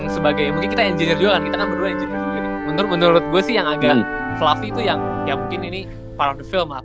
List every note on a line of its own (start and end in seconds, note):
0.00 1.55 G3
0.00 4.16 D4
0.00 1.06 G4
0.00 1.04 B4
1.04 2.10 A4
1.04 2.06 C5
1.56 2.08 F#3
2.06 2.59 G3
2.06 3.64 G4
2.06 2.58 B4
2.58 4.68 D3
2.58 4.65 A4
3.64 4.68 F#4
4.16 4.67 C4
4.67 5.71 G2
4.67 5.70 B3
4.67 5.72 D4
4.67 5.70 G4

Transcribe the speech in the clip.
sebagai mungkin kita engineer juga kan kita kan berdua engineer juga nih. Menurut menurut gue sih yang agak Hmm. fluffy itu yang ya mungkin ini part of the film lah,